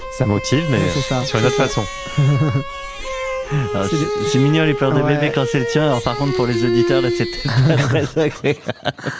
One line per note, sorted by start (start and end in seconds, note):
0.00 1.29 C5
1.29 1.69 G#4
1.69 2.99 C#5
3.03 3.46 C5
3.46 5.20 G#4
5.20 6.07 A#4
6.08 6.25 G#4
6.25 6.47 F#4
6.50 7.37 F4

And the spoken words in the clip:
Ça motive, mais Ouais, c'est ça, sur une c'est autre ça. façon. C'est C'est c'est mignon les pleurs de Ouais. bébé quand c'est le tien. Alors par contre, pour les auditeurs, là, c'était pas très agréable.